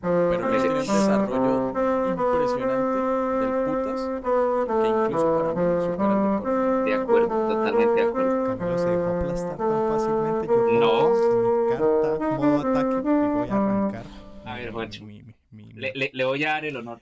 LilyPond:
\new Staff \with { instrumentName = "bassoon" } { \time 4/4 \tempo 4 = 138 f4 c'4 g4 c4 | c'4 b4 c'2~ | c'4.~ c'16 b4 a4 e16~ | e8. f4 g4 c'4~ c'16~ |
c'16 ais8 a4 ais4 c'4 f16~ | f2 a2 | ais2. dis4 | dis'8 d'8 c'4 d'4 g4 | }